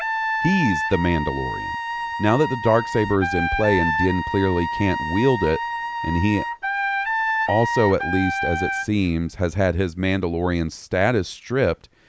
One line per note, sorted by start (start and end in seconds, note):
0.00 0.90 A5
0.90 3.18 A#5
3.20 3.63 G5
3.63 4.07 A5
4.07 6.57 A#5
6.62 7.05 G5
7.05 7.48 A5
7.48 7.93 A#5
7.98 8.89 G5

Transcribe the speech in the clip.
he's the Mandalorian. Now that the dark saber is in play and Din clearly can't wield it and he also at least as it seems has had his Mandalorian status stripped,